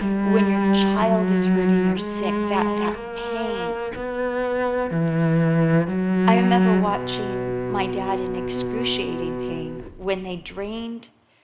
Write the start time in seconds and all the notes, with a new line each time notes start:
0.00 G3
1.00 F#3
1.96 G#3
2.94 A#3
3.95 B3
4.90 E3
5.87 F#3
6.86 B2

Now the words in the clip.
when your child is hurting or sick, that that pain. I remember watching my dad in excruciating pain when they drained